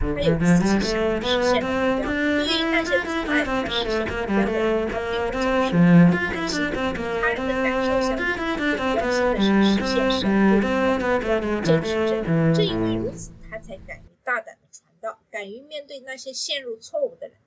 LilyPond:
\new Staff \with { instrumentName = "cello" } { \time 4/4 \tempo 4 = 147 d8 e8 f8 g8 a4 b4 | c'4 d'4 e'4 f'8 e'8 | d'8 c'8 ais8 a8 ais8 g8 a4 | ais4 c'4 f4 f'8 e'8 |
d'8 c'8 ais4 c'2 | f'8 e'8 d'8 c'8 b4 g4 | c'4 g4 c'4 b8 a8 | gis8 e8 a4 e4 a,4 | }